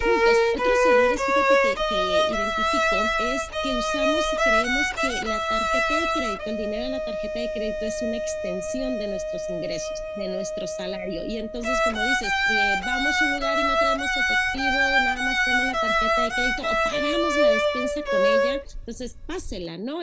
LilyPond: \new Staff \with { instrumentName = "violin" } { \time 4/4 \tempo 4 = 103 ais'4 b'4 cis''4 dis''4 | e''2 dis''4. e''8 | fis''8 e''16 fis''16 e''2 dis''4~ | dis''1~ |
dis''1 | e''8 fis''8 g''4 fis''4 e''4 | fis''4 g''4 fis''4 e''4 | fis''8 e''8 d''2 cis''4 | }